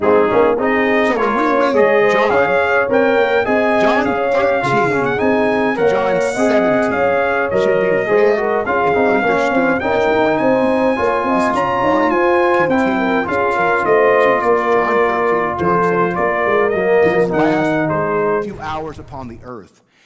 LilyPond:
<<
  \new Staff \with { instrumentName = "trumpet" } { \time 4/4 \tempo 4 = 104 gis'4 dis''4 cis''4 dis''4 | f''4 g''4 gis''4 f''4~ | f''8. fis''16 gis''4 fis''2 | f''4 dis''2 f''4~ |
f''4 g''4 gis''2 | ais''4 gis''4 g''4 f''4 | dis''4 d''2 c''4 | d''4 dis''4 fis''4 c''4 | }
  \new Staff \with { instrumentName = "horn" } { \time 4/4 dis'4 gis'4 ais'8 cis''4 c''8 | cis''2 dis''4 cis''4 | gis'2 cis''4 dis''4 | cis''2 c''8 ais'8 gis'4 |
cis''8 c''8 ais'4 c''4 cis''8 dis''8 | cis''4 c''4. ais'8 gis'8 ais'8 | c''4 ais'2 a'4 | ais'2. gis'4 | }
  \new Staff \with { instrumentName = "trombone" } { \time 4/4 c'8 cis'8 dis'4 f'4 gis'4~ | gis'4 ais'4 gis'4. g'8 | f'8 cis'8 dis'4 ais'4 gis'4~ | gis'4 ais'4 gis'8 fis'8 f'8 dis'8 |
cis'4 dis'2 f'4~ | f'2 e'4 f'4~ | f'1~ | f'4 ais4 dis'2 | }
  \new Staff \with { instrumentName = "tuba" } { \time 4/4 gis8 ais8 c'4 ais4 gis4 | cis'4 c'8 ais8 c'4 cis'4 | cis4 c'4 ais4 c'4 | cis'4 fis4 gis4 cis'8 c'8 |
ais8 c'8 cis'8 dis'8 c'4 ais8 c'8 | cis'8 dis'8 f'4 c'4 cis'4 | a4 ais2 f4 | ais8 gis8 fis8 f8 dis4 gis4 | }
>>